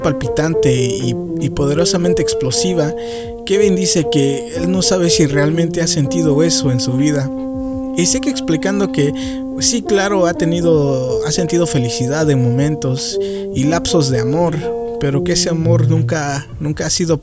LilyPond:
\new Staff \with { instrumentName = "tuba" } { \time 4/4 \tempo 4 = 119 c'8 ais8 a8 g8 f8 e8 f8 g8 | a4 ais2 a4 | ais4 c'8 ais8 a8 g8 f4 | c'1~ |
c'2.~ c'8 f'8 | e'8 d'8 c'8 ais8 a8 ais4.~ | ais2 g4 c'8 ais8 | a8 f8 ais4 f4 ais,4 | }